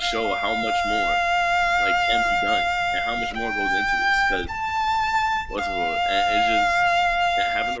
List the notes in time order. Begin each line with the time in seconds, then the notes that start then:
0.00 F5
3.34 G5
4.48 A5
5.57 F5